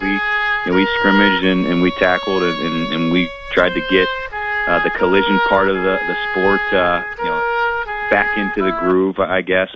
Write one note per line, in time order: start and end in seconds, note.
0.00 0.71 G#4
0.71 1.42 A#4
1.42 3.56 C#5
3.57 4.28 C5
4.31 4.98 G#4
4.98 5.69 A#4
5.73 7.16 G#4
7.18 7.85 A#4
7.85 8.57 G#4
8.58 8.93 E4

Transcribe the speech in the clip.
We you know, we scrimmaged and, and we tackled and, and, and we tried to get uh, the collision part of the the sport, uh, you know, back into the groove, I guess.